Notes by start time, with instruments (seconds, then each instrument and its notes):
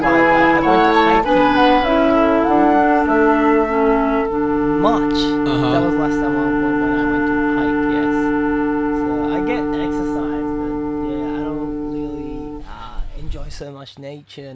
0.00 bassoon E3, clarinet E4, oboe G#4, flute G#5
0.61 bassoon A3, oboe C#5, flute F#5
0.94 flute A5
1.23 bassoon B3, clarinet D4, oboe B4, flute G#5
1.55 flute F#5
1.82 bassoon C#4, clarinet E4, flute E5
2.13 oboe A4
2.44 bassoon D4, flute F#5
2.76 clarinet D4
3.04 bassoon A3, flute E5
3.66 clarinet C#4
4.25 bassoon D3, clarinet D4, flute F#5